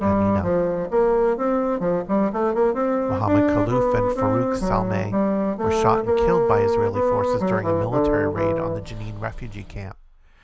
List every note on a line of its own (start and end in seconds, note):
0.00 0.42 G3
0.42 0.88 F3
0.90 1.37 A#3
1.37 1.79 C4
1.79 2.03 F3
2.08 2.31 G3
2.32 2.54 A3
2.54 2.73 A#3
2.73 3.20 C4
3.26 3.69 D4
3.69 4.15 B3
4.15 4.60 C4
4.60 5.06 F#3
5.11 5.57 G3
5.57 6.04 A3
6.05 6.92 A#3
6.92 7.39 B3
7.40 7.62 F#3
7.62 7.85 E3
7.90 8.33 D3
8.33 8.80 E3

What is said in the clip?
Hanina. Mohammed Khaluf and Farouk Salmeh were shot and killed by Israeli forces during a military raid on the Jenin refugee camp.